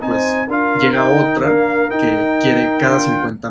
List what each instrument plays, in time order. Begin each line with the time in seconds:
0.00 tuba C4, trombone D#4, horn C5, trumpet G#5
0.47 tuba D4, trombone F4, horn A#4, trumpet F5
0.92 tuba D#4, trombone D#4, trumpet G5
1.42 trombone A#3, tuba D4, trumpet F5
1.90 trombone D#4, tuba D#4, trumpet G5
2.83 tuba D4, trombone F4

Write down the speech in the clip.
pues llega otra que quiere cada 50